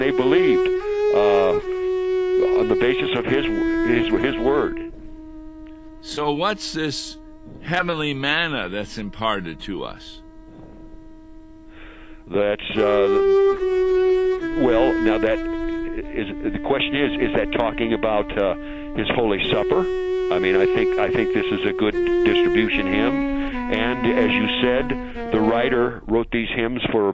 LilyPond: \new Staff \with { instrumentName = "viola" } { \time 4/4 \tempo 4 = 74 fis'4 gis'4 fis'2 | e'2 dis'2~ | dis'1~ | dis'2.~ dis'8. g'16~ |
g'8. fis'4 e'2 d'16~ | d'1 | fis'2. f'4 | cis'4 b2 ais4 | }